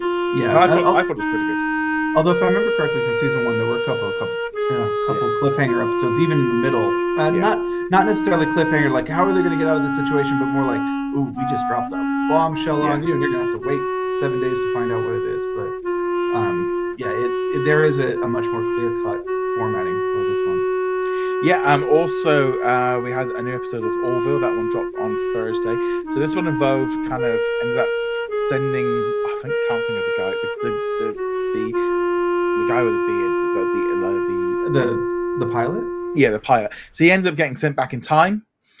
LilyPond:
\new Staff \with { instrumentName = "clarinet" } { \time 4/4 \tempo 4 = 53 f'4 dis'4 ais'2 | gis'4 f'2 dis'4 | cis'2 b8 cis'8 dis'8 f'8 | fis'2 f'4 fis'4 |
f'4 fis'2.~ | fis'4 f'4 fis'8 f'8 dis'4 | ais'4 gis'4 ais'4 gis'8 fis'8 | f'1 | }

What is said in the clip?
yeah I thought, I thought it was pretty good although if i remember correctly from season one there were a couple a couple yeah, a couple yeah. cliffhanger episodes, even in the middle. Uh, yeah. Not not necessarily cliffhanger, like how are they going to get out of this situation, but more like, ooh, we just dropped a bombshell yeah. on you, and you're going to have to wait seven days to find out what it is. But um, yeah, it, it, there is a, a much more clear cut formatting for this one. Yeah. Um. Also, uh, we had a new episode of Orville. That one dropped on Thursday. So this one involved kind of ended up sending. I think can't think of the guy. The the the the the guy with the beard, the the the the, the, the pilot. Yeah, the pilot. So he ends up getting sent back in time,